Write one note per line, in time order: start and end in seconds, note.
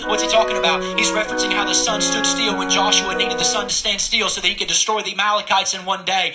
0.00 0.62 B3
0.00 0.14 D#4
0.00 0.27 F#4
0.00 0.62 D#5
0.14 0.30 E4
0.27 0.92 F#4
0.27 0.89 B4
0.62 1.24 F#3
0.62 1.24 C#5
0.91 1.23 E4
0.91 1.22 A#4
1.23 1.86 B2
1.23 1.86 D#4
1.23 1.85 F#4
1.23 1.86 B4
1.86 2.46 F3
1.86 3.08 C#4
1.86 2.48 G#4
1.86 2.48 C#5
2.46 3.08 F#3
2.46 3.73 F#4
2.46 3.10 A#4
3.08 3.70 D#3
3.08 3.70 B3
3.08 3.72 B4